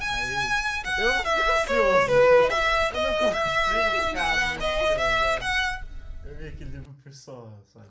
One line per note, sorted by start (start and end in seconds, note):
0.00 0.83 G#5
0.84 1.24 F#5
1.24 1.66 E5
1.67 2.08 C#5
2.08 2.49 B4
2.49 2.91 E5
2.94 3.33 D#5
3.33 4.15 E5
4.15 4.56 F#5
4.60 4.98 D#5
4.98 5.39 E5
5.40 5.82 F#5